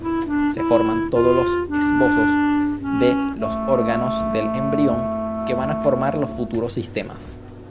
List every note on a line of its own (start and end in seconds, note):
0.00 0.25 E4
0.25 0.54 D4
0.54 1.10 E4
1.12 1.67 F4
1.67 2.79 D4
2.79 3.35 C#4
3.37 6.60 A3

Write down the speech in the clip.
Se forman todos los esbozos de los órganos del embrión que van a formar los futuros sistemas.